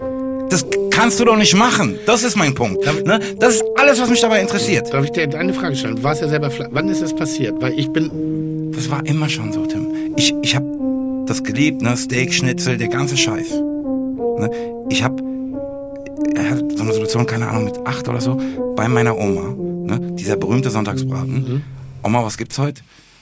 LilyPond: \new Staff \with { instrumentName = "tuba" } { \time 4/4 \tempo 4 = 89 c'4 g4 gis2 | g4 a4 ais2 | c'4 ais4 dis'2 | dis2 dis'4 d'4 |
c'2 f4 f'8 e'8 | d'8 c'8 ais4 c'4 cis'4 | d'4 a4 b4 c'8 b8 | a8 g8 f4 g4 c4 | }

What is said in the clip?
Das kannst du doch nicht machen. Das ist mein Punkt. Ne? Das ist alles, was mich dabei interessiert. Darf ich dir eine Frage stellen? Du warst ja selber Wann ist das passiert? Weil ich bin. Das war immer schon so, Tim. Ich, ich habe das geliebt, ne? Steak, Schnitzel, der ganze Scheiß. Ne? Ich habe ich hatte so eine Situation, keine Ahnung, mit acht oder so, bei meiner Oma, ne? dieser berühmte Sonntagsbraten. Mhm. Oma, was gibt's heute?